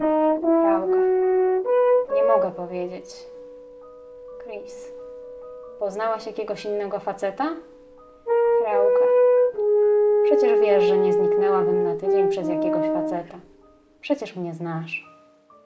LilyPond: \new Staff \with { instrumentName = "horn" } { \time 4/4 \tempo 4 = 145 dis'4 e'4 fis'2 | b'4 cis''4 b'2~ | b'1~ | b'1~ |
b'1 | ais'4 b'2 gis'4~ | gis'1~ | gis'4 g'4 dis'2 | }